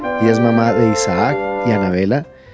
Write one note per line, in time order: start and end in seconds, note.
0.00 0.65 B3
0.00 0.32 F4
0.00 0.64 D5
0.00 0.65 G5
0.32 0.64 G4
0.64 1.27 A3
0.64 1.28 A4
0.64 1.28 C5
0.64 1.92 F5
1.27 1.91 G3
1.27 1.92 D4
1.27 1.92 B4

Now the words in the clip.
Ella es mamá de Isaac y Anabela